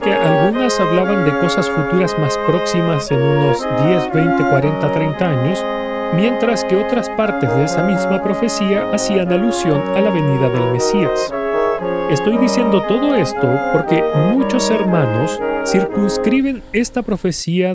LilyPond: <<
  \new Staff \with { instrumentName = "clarinet" } { \time 4/4 \tempo 4 = 117 cis''4 dis''4 f''2 | dis''2 cis''4 dis''4 | f''4 dis''2.~ | dis''2 f''2 |
dis''2 cis''2~ | cis''4 dis''4 e''4 cis''4 | dis''2 f''4 dis''4 | cis''4 c''4 ais'4 gis'4 | }
  \new Staff \with { instrumentName = "flute" } { \time 4/4 gis'8 g'8 c''4 cis''2 | c''2 ais'4 gis'8 fis'8 | f'4 ais'4 gis'2~ | gis'1~ |
gis'4. fis'8 f'4 ais'4~ | ais'4. c''8 cis''4 gis'4 | ais'4 gis'2 g'8 gis'8 | ais'4 gis'4. g'8 dis'4 | }
  \new Staff \with { instrumentName = "horn" } { \time 4/4 cis'4 gis'2.~ | gis'2 f'4 dis'4 | cis'2 c'2~ | c'2 cis'2~ |
cis'4 c'4 cis'2 | fis'2 gis'4 cis'4~ | cis'4 c'4 cis'8 c'8 ais4 | dis'2 cis'4 c'4 | }
  \new Staff \with { instrumentName = "bassoon" } { \time 4/4 ais4 gis4 cis'4 cis4 | gis2 ais4 c'4 | cis'4 fis4 gis2~ | gis2 cis8 dis8 f8 fis8 |
gis4 gis,4 cis4 fis4~ | fis8 e8 dis4 cis8 dis8 f4 | g4 gis4 cis4 dis8 f8 | g4 gis4 dis4 gis,4 | }
>>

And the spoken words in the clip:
que algunas hablaban de cosas futuras más próximas en unos 10, 20, 40, 30 años, mientras que otras partes de esa misma profecía hacían alusión a la venida del Mesías. Estoy diciendo todo esto porque muchos hermanos circunscriben esta profecía